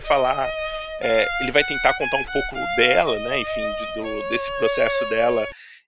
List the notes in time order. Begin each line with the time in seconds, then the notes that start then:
0.04 D#5
1.01 F5
1.53 F#5
2.00 G#5
2.27 F#5
2.54 F5
3.05 D#5
4.03 C#5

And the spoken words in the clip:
falar, é, ele vai tentar contar um pouco dela, né, enfim, de, do, desse processo dela